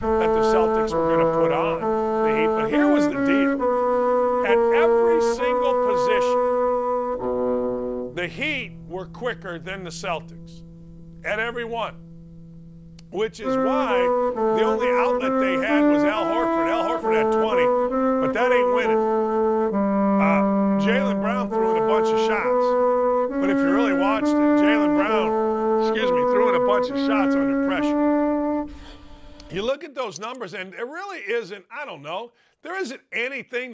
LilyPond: \new Staff \with { instrumentName = "bassoon" } { \time 4/4 \tempo 4 = 67 a4 e4 a4 d'8 cis'8 | b4 ais4 b2 | b,4 e2.~ | e2. c'8 b8 |
a8 b8 c'8 d'8 e'4 a8 b8 | c'8 b8 a4 g2 | a4 b4 cis'4 d'4 | a4 b4 cis'4 d'4 | }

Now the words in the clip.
that the Celtics were going to put on the Heat. But here was the deal. At every single position, the Heat were quicker than the Celtics. At every one. Which is why the only outlet they had was Al Horford. Al Horford had 20 but that ain't winning. Uh, Jaylen Brown threw in a bunch of shots. But if you really watched it, Jaylen Brown, excuse me, threw in a bunch of shots under pressure. You look at those numbers, and it really isn't, I don't know, there isn't anything